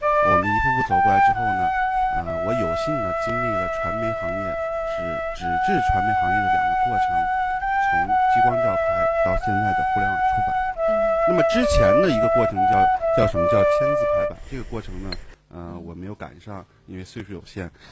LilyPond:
\new Staff \with { instrumentName = "flute" } { \time 4/4 \tempo 4 = 134 d''4 a''4 g''4 fis''4~ | fis''4 e''2.~ | e''1 | fis''1~ |
fis''4 g''4 fis''4 e''4~ | e''4 fis''2. | e''2 d''4 e''4 | fis''4 e''8. d''2~ d''16 | }